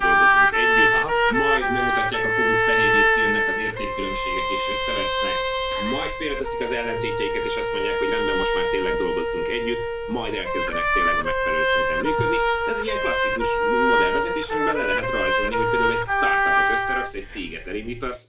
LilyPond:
\new Staff \with { instrumentName = "oboe" } { \time 4/4 \tempo 4 = 112 g'4 a'4 ais'8 a'8 g'4 | a'2. c''4~ | c''1 | ais'1~ |
ais'2.~ ais'8 c''8 | d''4 c''4. ais'4. | c''4 ais'2 a'8 b'8 | c''4 ais'4 g'2 | }